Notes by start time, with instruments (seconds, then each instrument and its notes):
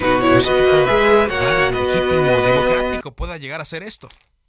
0.00 cello B2, viola D#4, violin F#4 B4
0.20 viola E4, violin C#5
0.43 cello B3, viola F#4, violin B4 D#5
0.64 cello A#3
0.85 cello G#3, viola G#4, violin E5
1.26 cello A#3, viola F#4, violin C#5 F#5
1.72 cello B3, violin B4 D#5